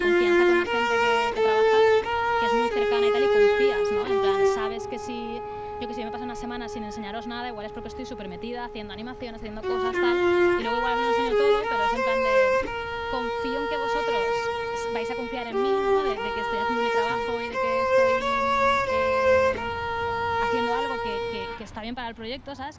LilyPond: \new Staff \with { instrumentName = "violin" } { \time 4/4 \tempo 4 = 89 f'4 ais'4 a'4 ais'4 | gis'2 g'4 gis'4~ | gis'1~ | gis'2~ gis'16 fis'8 f'4 ais'16~ |
ais'8. gis'8 ais'8 c''4 ais'4~ ais'16~ | ais'2. g'4 | ais'2 c''4 cis''4 | c''4 ais'2. | }